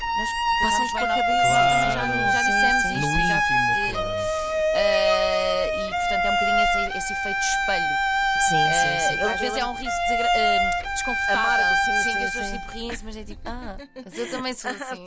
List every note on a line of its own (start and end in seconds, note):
0.00 0.97 A#5
0.97 1.95 F5
1.98 2.94 G5
2.94 3.93 G#5
3.94 5.91 D#5
5.91 6.89 F5
6.89 9.84 G5
9.85 10.83 F5
10.84 12.80 G5